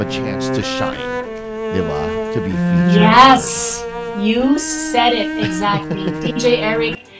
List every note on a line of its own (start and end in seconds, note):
0.00 0.61 C3
0.61 0.93 C4
0.95 1.24 B3
1.24 2.50 A3
2.51 3.13 F3
3.13 4.40 A#3
4.44 5.66 D#4
5.66 6.92 D#3